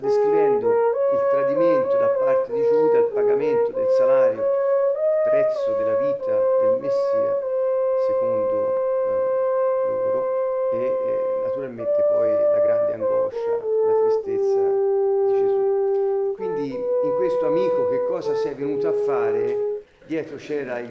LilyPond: \new Staff \with { instrumentName = "horn" } { \time 4/4 \tempo 4 = 97 gis'4 ais'8 cis''4 c''8 cis''8 c''8 | ais'4 gis'8 ais'8 c''4 cis''4 | dis''4 cis''4 c''4 cis''4 | c''1~ |
c''2. d''4~ | d''4 c''8 ais'8 a'4 g'4~ | g'2~ g'8 a'8 b'4~ | b'4. a'8 gis'2 | }